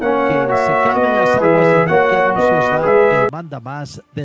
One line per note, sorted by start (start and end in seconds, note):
0.00 0.94 A#3
0.00 0.48 C#4
0.00 0.95 C#5
0.00 0.47 F#5
0.48 1.41 F#4
0.48 0.94 E5
0.94 1.40 B3
0.94 1.88 B4
0.94 1.41 D#5
1.40 1.87 E3
1.40 1.87 G#4
1.40 1.87 E5
1.87 2.35 A#3
1.87 2.81 F#4
1.87 2.35 C#5
1.87 2.33 F#5
2.35 2.83 B3
2.35 3.29 B4
2.35 2.81 D#5
2.81 3.29 G#3
2.81 3.28 G#4
2.81 3.29 E5